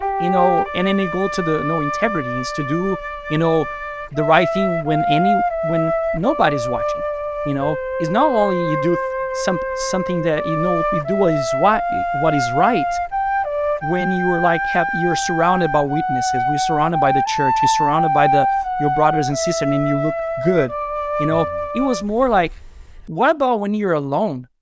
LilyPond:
\new Staff \with { instrumentName = "flute" } { \time 4/4 \tempo 4 = 87 g'4 d''2.~ | d''2 e''4 f''4 | e''4 d''2 c''4~ | c''2. d''4 |
e''4 f''2 g''8 d''8 | g''2. fis''4~ | fis''8 g''8 a''4 g''4 fis''4 | e''2 d''2 | }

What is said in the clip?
you know, and then they go to the know integrity is to do, you know, the right thing when any when nobody's watching. You know, it's not only you do some something that you know you do what is right, what is right. When you are like have you're surrounded by witnesses, we're surrounded by the church, you're surrounded by the your brothers and sisters, and you look good. You know, mm-hmm. it was more like, what about when you're alone?